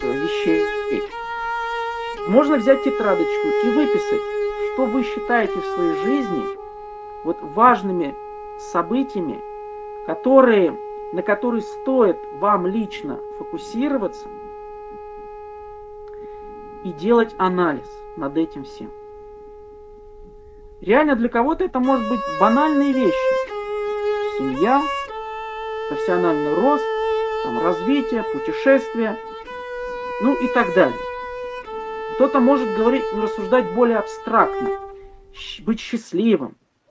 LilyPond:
\new Staff \with { instrumentName = "violin" } { \time 4/4 \tempo 4 = 55 gis'4 ais'4 gis'2~ | gis'4 g'4 gis'2~ | gis'1~ | gis'1~ |
gis'1 | cis''4 c''8 gis'4 cis''8 a'4~ | a'2. b'4~ | b'4 a'2~ a'8 g'8 | }